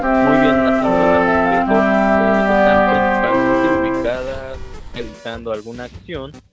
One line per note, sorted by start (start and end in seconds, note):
0.00 0.81 C4
0.00 2.44 C4
0.00 0.82 G4
0.00 0.83 E5
0.83 1.66 F3
0.83 1.64 A4
0.83 1.23 D5
1.25 1.45 E5
1.45 1.65 F5
1.66 3.26 G3
1.66 4.09 G4
1.66 2.47 E5
2.44 3.25 B3
2.44 2.86 D5
2.86 4.08 C5
3.26 4.07 C3
3.26 4.08 E4